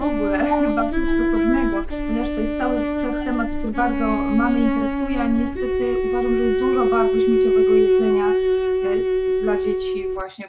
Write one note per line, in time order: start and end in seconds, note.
0.00 0.92 D4
0.92 1.84 E4
1.90 3.72 D4
3.72 5.56 C#4
5.56 10.17 F#4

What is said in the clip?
ogóle, chyba coś osobnego, ponieważ to jest cały czas temat, który bardzo mamy interesuje, a niestety uważam, że jest dużo bardzo śmieciowego jedzenia y, dla dzieci właśnie